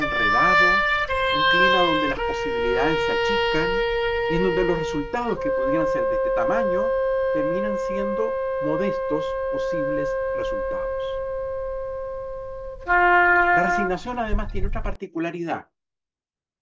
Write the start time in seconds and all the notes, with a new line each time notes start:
0.00 D5
1.08 C5
2.17 A#4
5.35 C5
12.86 F4